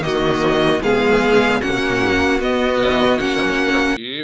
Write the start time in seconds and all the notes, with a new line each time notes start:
0.00 D#3 A#3 F#4 D#5
0.82 G#3 B3 G#4 F5
1.60 A#3 C#4 F#4 F#5
2.39 B3 D#5
3.18 A#3 C#4 F#5